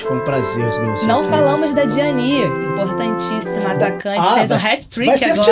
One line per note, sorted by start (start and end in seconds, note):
0.00 0.30 A3
0.00 0.55 E4
0.00 1.14 A4
0.00 0.59 C5
0.33 0.60 G3
0.55 1.14 F#3
0.55 2.27 D4
0.55 0.87 D5
0.87 1.14 C5
1.14 1.71 G3
1.14 1.71 G4
1.14 1.71 B4
1.72 2.30 D3
1.72 2.29 F4
1.72 2.01 A4
2.03 2.29 B4
2.29 2.88 E3
2.29 3.42 C4
2.29 2.89 G4
2.29 2.86 C5
2.87 4.01 F3
2.87 3.29 F4
2.87 3.44 A4
3.29 3.43 E4
3.42 4.00 B3
3.42 4.00 D4
3.42 4.01 G4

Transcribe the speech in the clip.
Foi um prazer receber você. Não aqui. falamos da Diani, importantíssima atacante, Ah, fez um vai- hat-trick Vai ser agora.